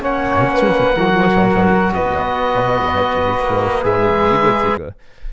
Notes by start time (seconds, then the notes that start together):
0.00 A#3 C#4 C#5 F#5
0.52 B4
0.96 F#3 F#4 A#4
1.93 B3 B4 D#5
3.38 A#3
3.82 G#3 G#4 E5